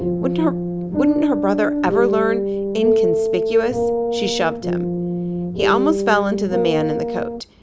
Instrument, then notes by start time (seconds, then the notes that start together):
tuba
0.00 F3
0.94 D4
1.87 G3
2.79 A3
3.72 A#3
4.62 F3
5.57 G3
6.50 A#3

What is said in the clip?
Wouldn't her wouldn't her brother ever learn inconspicuous? She shoved him. He almost fell into the man in the coat.